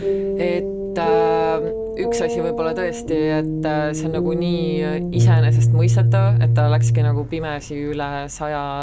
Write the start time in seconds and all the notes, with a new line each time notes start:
0.00 G3
1.03 A3
2.02 A#3
3.07 D#3
4.13 F3
5.13 A#2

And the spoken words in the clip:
et äh, üks asi võib-olla tõesti, et äh, see on nagu nii iseenesestmõistetav, et ta läkski nagu pimesi üle saja